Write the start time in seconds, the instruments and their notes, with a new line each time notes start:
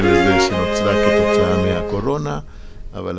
0.00 cello C#4, viola F4, violin G#4 F5
0.25 viola F#4, violin A#4
0.49 cello G#3, viola G#4, violin C5 D#5